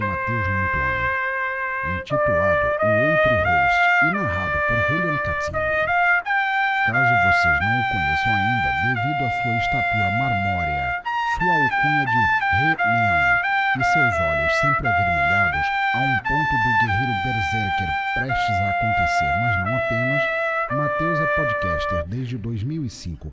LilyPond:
\new Staff \with { instrumentName = "trumpet" } { \time 4/4 \tempo 4 = 87 c''2. d''4 | dis''4 f''4 d''2 | dis''8 f''8 g''4 f''4 g''4~ | g''4 f''2. |
ais''8 a''8 g''8 a''8 g''8 f''4 g''8 | f''8 e''4 f''4 g''4 a''8~ | a''8 g''2 f''4.~ | f''8 e''4. d''2 | }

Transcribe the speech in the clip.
Matheus Mantuan, intitulado O Outro Host e narrado por Julian Catino. Caso vocês não o conheçam ainda, devido à sua estatura marmórea, sua alcunha de He-Man e seus olhos sempre avermelhados, a um ponto do guerreiro berserker prestes a acontecer, mas não apenas, Mateus é podcaster desde 2005